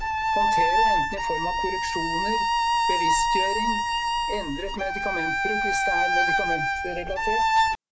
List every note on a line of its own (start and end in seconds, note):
0.00 1.17 A5
1.17 4.77 A#5
4.78 7.16 G5
7.16 7.75 A5